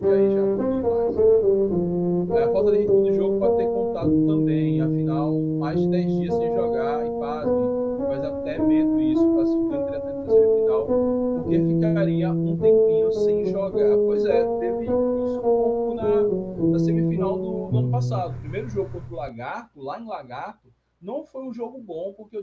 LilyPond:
\new Staff \with { instrumentName = "tuba" } { \time 4/4 \tempo 4 = 105 g4 c'8 ais8 a8 g8 f4 | ais8 gis8 g4 ais4 dis4~ | dis2 f4 ais4~ | ais4 b4 cis'4 dis'4 |
e'4 cis'4 a4 b4 | e2 a4 gis8 fis8 | gis4 ais4 b4 ais4 | gis8 fis8 e4 fis4 b,4 | }